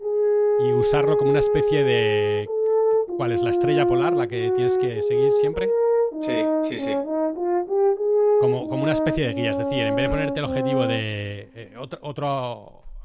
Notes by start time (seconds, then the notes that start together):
0.00 G#4
2.45 A4
3.08 F4
4.30 F#4
4.91 G#4
5.53 A#4
6.11 D#4
6.76 C#4
7.04 D#4
7.35 F4
7.67 G4
7.96 G#4
8.60 D#4
9.22 C#4
10.42 C4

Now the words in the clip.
y usarlo como una especie de... ¿Cuál es la estrella polar, la que tienes que seguir siempre? Sí, sí, sí. Como, como una especie de guía, es decir, en vez de ponerte el objetivo de... Eh, otro... otro